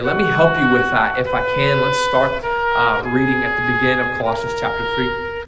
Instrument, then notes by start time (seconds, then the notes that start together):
oboe
0.03 F#4
1.25 B4
2.42 A#4
3.03 G#4
4.24 A#4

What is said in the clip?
Let me help you with that if I can. Let's start uh, reading at the beginning of Colossians chapter 3.